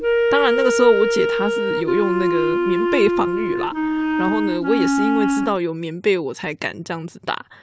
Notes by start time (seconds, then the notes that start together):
0.00 A#4
1.84 F4
3.71 D#4
4.59 C#4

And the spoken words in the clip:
当然那个时候我姐她是有用那个棉被防御啦。然后呢，我也是因为知道有棉被，我才敢这样子打。